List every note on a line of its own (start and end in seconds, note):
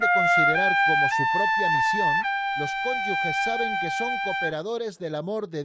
0.00 0.54 F5
0.54 1.10 G5
1.10 2.23 A5
2.23 4.52 G5